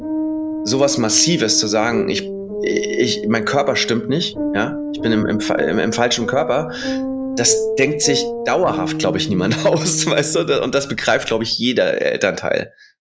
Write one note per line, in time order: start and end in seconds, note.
0.00 1.86 D#4
1.90 2.47 G3
2.47 4.33 G#3
4.35 4.97 D4
4.98 5.55 D#4
5.55 6.17 A#3
6.19 6.80 B3
6.81 7.43 C4
7.44 8.02 A3
8.02 8.63 A#3
8.65 10.50 D#3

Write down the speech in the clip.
sowas Massives zu sagen, ich, ich, mein Körper stimmt nicht, ja, ich bin im, im, im, im falschen Körper das denkt sich dauerhaft, glaube ich, niemand aus, weißt du? Und das begreift, glaube ich, jeder Elternteil.